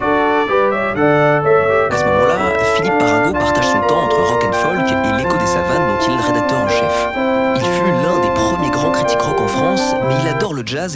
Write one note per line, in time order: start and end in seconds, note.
0.00 0.48 D4
0.00 0.47 F#4
0.00 0.49 A4
0.00 0.71 D5
0.48 0.94 G3
0.48 0.95 G4
0.48 0.71 B4
0.71 0.95 C#5
0.71 0.94 E5
0.94 1.42 D3
0.94 1.67 A4
0.94 1.42 D5
0.94 1.42 F#5
1.42 1.88 A3
1.42 1.90 C#5
1.42 1.90 E5
1.68 1.90 G4
1.88 2.36 B3
1.88 2.36 F#4
1.88 2.39 B4
1.88 2.36 D5
2.36 2.86 C#4
2.36 2.84 E4
2.36 3.33 A4
2.36 2.83 E5
2.83 3.33 D4
2.83 3.59 D4
2.83 3.31 F5
3.33 4.75 F4
3.33 4.74 D5
3.33 3.81 A5
3.60 3.81 C4
3.81 4.05 A#3
3.81 4.51 A#5
4.06 4.29 A3
4.29 4.75 A#3
4.51 5.23 G5
4.74 5.23 C4
4.74 5.22 E4
4.74 6.17 C5
5.23 5.70 F3
5.23 7.13 F4
5.23 6.66 A5
5.72 5.96 F4
5.98 6.20 E4
6.19 6.43 D4
6.19 7.14 D5
6.43 6.66 C4
6.66 7.14 A#3
6.66 7.60 G5
7.14 7.61 C4
7.14 7.61 E4
7.14 8.57 C5
7.60 8.09 F3
7.60 9.76 F4
7.60 9.03 A5
8.11 8.33 F4
8.33 8.57 E4
8.58 8.82 D4
8.58 9.29 D5
8.83 9.05 C4
9.03 9.28 A#3
9.03 10.46 G5
9.29 9.52 G3
9.29 9.53 A#4
9.52 9.99 C4
9.52 10.25 C5
9.78 10.00 D4
9.99 10.46 C3
9.99 10.46 E4
10.26 10.46 A#4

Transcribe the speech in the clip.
À ce moment-là, Philippe Paringo partage son temps entre rock and folk et l'écho des savanes dont il est le rédacteur en chef. Il fut l'un des premiers grands critiques rock en France, mais il adore le jazz